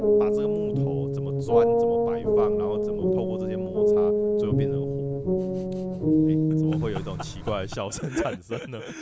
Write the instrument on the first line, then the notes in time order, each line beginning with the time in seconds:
tuba
0.00 G#3
0.73 C#3
1.48 A#3
2.24 G#3
3.01 F#3
3.74 G#3
4.50 C#3
5.25 F#3
6.02 D#3